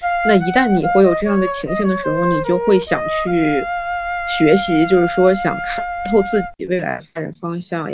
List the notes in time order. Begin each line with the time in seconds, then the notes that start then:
0.01 F5
0.39 F#5
0.82 F5
1.02 D#5
1.24 C#5
1.65 D#5
1.83 C#5
2.03 C5
2.43 A#4
2.86 D#5
3.26 F5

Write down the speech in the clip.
那一旦你会有这样的情形的时候，你就会想去学习，就是说想看透自己未来发展方向。